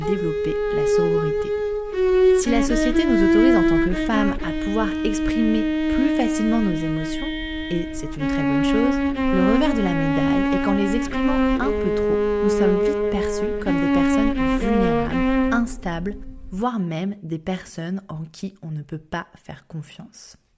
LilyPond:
\new Staff \with { instrumentName = "viola" } { \time 4/4 \tempo 4 = 123 gis'1 | fis'4 cis'8 dis'8 e'2 | dis'8 cis'8 dis'2.~ | dis'1~ |
dis'8. cis'2 c'4 cis'16~ | cis'2~ cis'8. c'4 gis16~ | gis1 | cis'4. c'8 ais4 c'4 | }